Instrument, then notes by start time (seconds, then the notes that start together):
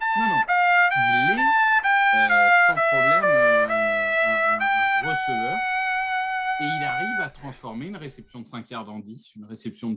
trumpet
0.00 A5
0.47 F5
0.90 G5
1.37 A5
1.83 G5
2.29 F5
2.75 E5
3.21 D5
3.68 E5
4.59 G5
5.03 F#5